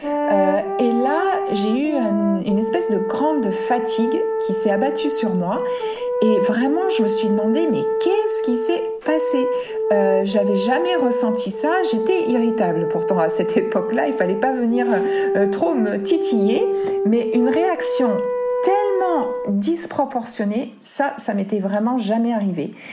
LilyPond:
\new Staff \with { instrumentName = "horn" } { \time 4/4 \tempo 4 = 98 d'4 g'2 e'4 | a'1~ | a'4 b'8 a'16 b'4 a'4~ a'16~ | a'2~ a'8. b'4 a'16~ |
a'8. b'2 a'4~ a'16~ | a'1 | g'4. fis'8 g'2 | a'4 b'2. | }